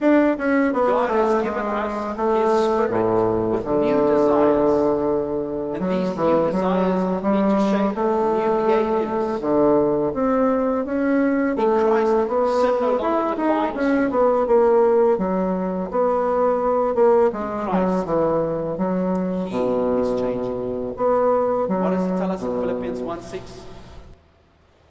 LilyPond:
\new Staff \with { instrumentName = "bassoon" } { \time 4/4 \tempo 4 = 83 d'8 cis'8 b8 a8 gis4 a4 | a,4 d2. | fis8 e8 fis4 g4 a4~ | a4 d4 c'4 cis'4 |
a4 b4 e'8 dis'8 cis'8 b8 | ais4 fis4 b4. ais8 | gis8 fis8 e4 fis4 b,4~ | b,4 b4 fis4 b,4 | }